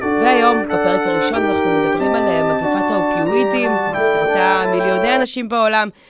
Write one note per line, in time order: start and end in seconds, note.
0.00 1.32 D4
0.00 0.67 F#4
0.00 0.66 A4
0.00 0.65 D5
0.67 1.32 A4
0.67 1.03 D5
0.67 1.33 F#5
1.04 1.32 C5
1.32 1.64 D#4
1.32 2.62 G4
1.32 1.97 A#4
1.32 1.99 G5
1.64 1.97 D4
1.98 2.62 C4
1.98 2.63 D#5
1.98 3.26 A5
2.62 3.27 D4
2.62 3.27 F#4
2.62 4.59 D5
3.26 3.94 G3
3.26 3.61 G4
3.26 3.58 A#5
3.62 3.92 F#4
3.62 3.94 A5
3.92 5.24 A3
3.92 4.25 E4
3.92 4.58 G5
4.27 4.60 D4
4.58 5.24 E4
4.58 5.24 C#5
4.58 4.75 A5
4.78 5.24 G5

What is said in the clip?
והיום, בפרק הראשון, אנחנו מדברים על מגפת האופיואידים, במסגרתה מיליוני אנשים בעולם